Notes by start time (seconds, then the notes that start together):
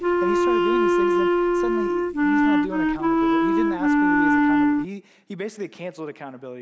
0.00 F4
2.13 D4
2.67 D#4
2.99 E4
3.77 D4